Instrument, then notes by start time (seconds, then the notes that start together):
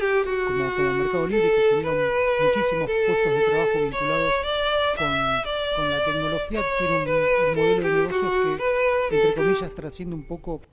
violin
0.00 G4
0.25 F#4
1.31 A4
1.83 B4
2.86 A4
3.92 C#5
4.43 D5
4.96 E5
5.45 D5
6.55 C#5
7.05 B4
7.54 A4
7.83 G4
8.10 F#4
8.58 B4
9.10 A4
9.38 G4